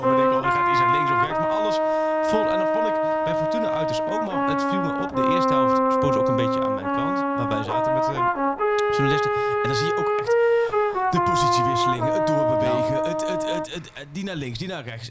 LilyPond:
\new Staff \with { instrumentName = "trombone" } { \time 4/4 \tempo 4 = 140 c'4 f'2 dis'4~ | dis'1~ | dis'2 cis'2 | c'1 |
cis'2 dis'4 f'8 cis'8 | gis'1 | ais'4 gis'8 fis'8 f'2 | dis'1 | }